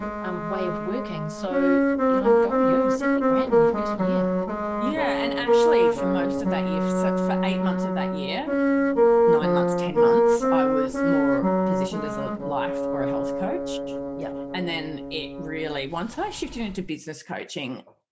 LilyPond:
\new Staff \with { instrumentName = "bassoon" } { \time 4/4 \tempo 4 = 121 gis2. cis'4 | c'8 ais8 c'4 cis'8 c'8 ais8 gis8 | fis4 gis4 cis4 ais4 | cis4 fis2.~ |
fis4 cis'4 ais4 f4 | ais4 c'4 cis'4 fis4 | gis4 cis2.~ | cis1 | }